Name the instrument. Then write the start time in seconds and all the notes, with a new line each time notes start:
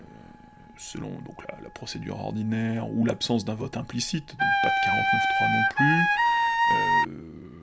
trumpet
0.00 G#5
4.39 G5
5.75 G#5
6.17 A#5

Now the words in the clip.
selon donc, la, procédure ordinaire, ou l'absence d'un vote implicite, donc pas de 49-3 non plus, euh,